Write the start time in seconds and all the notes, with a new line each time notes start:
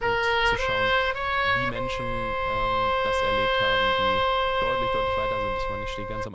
0.01 A#4
0.58 C5
1.14 C#5
1.74 C5